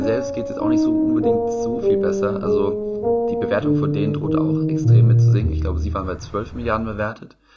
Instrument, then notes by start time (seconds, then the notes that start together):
tuba
0.00 C#4
0.60 D#4
1.22 A#3
1.81 G3
2.42 G#3
3.02 A#3
3.61 D3
4.24 D#3
4.83 A#2
5.40 D#2